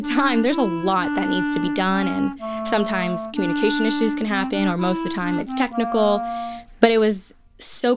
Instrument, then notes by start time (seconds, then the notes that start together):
clarinet
0.00 D4
0.48 E4
0.96 D4
1.87 C#4
2.38 A3
3.33 D4
4.27 C4
4.50 D4
4.75 E4
5.19 D4
5.44 C4
5.69 A#3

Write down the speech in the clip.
time. There's a lot that needs to be done. And sometimes communication issues can happen, or most of the time it's technical. But it was so